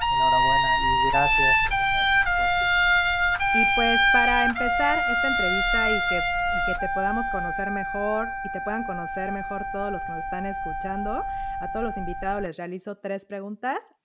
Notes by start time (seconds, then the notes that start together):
0.00 A#5
1.13 A5
1.70 G5
2.25 F5
3.39 G5
4.55 F5
6.78 G5